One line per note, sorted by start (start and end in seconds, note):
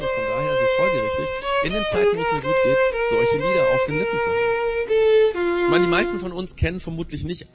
0.00 1.42 C5
1.42 1.66 C#5
1.70 1.94 D#5
1.94 2.16 G#4
2.16 2.41 A#4
2.43 2.92 C5
2.92 3.39 A#4
3.39 3.88 C5
3.89 4.86 A#4
4.88 5.34 A4
5.34 6.31 F4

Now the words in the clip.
Und von daher ist es folgerichtig, in den Zeiten, wo es mir gut geht, solche Lieder auf den Lippen zu haben. Ich meine, die meisten von uns kennen vermutlich nicht